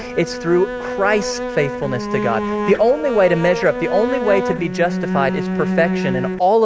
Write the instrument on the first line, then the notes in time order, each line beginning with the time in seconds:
cello
0.00 B3
1.83 G#3
2.76 A#3
3.67 B3
4.56 F#3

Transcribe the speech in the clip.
it's through Christ's faithfulness to God. The only way to measure up, the only way to be justified is perfection, and all